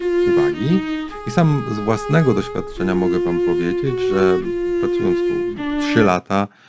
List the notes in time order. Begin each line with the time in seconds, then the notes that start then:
0.00 F4
0.53 D#4
1.10 G#4
2.77 F4
3.86 F#4
4.43 F4
5.57 D4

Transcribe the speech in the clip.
uwagi. I sam z własnego doświadczenia mogę Wam powiedzieć, że pracując tu 3 lata,